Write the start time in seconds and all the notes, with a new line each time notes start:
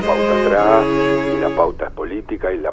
0.00 G#3 G#4 C5 D#5
0.27 F#4
0.56 C#3 E4 G#4 C#5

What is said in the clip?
pauta atrás y la pauta es política y la